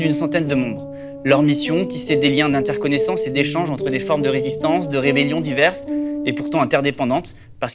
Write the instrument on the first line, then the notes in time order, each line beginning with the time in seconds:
tuba
0.00 D4
0.46 C#4
1.27 D4
1.64 B3
2.07 A3
2.49 G#3
2.94 A3
3.33 D3
3.78 G3
4.18 A3
4.60 D4
4.80 C#4
5.03 B3
5.45 C#4
5.85 D4